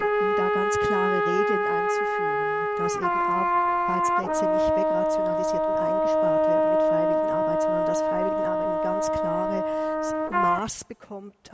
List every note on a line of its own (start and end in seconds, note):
0.00 3.02 G#4
3.02 4.23 F4
4.26 10.31 D#4
10.31 10.59 F4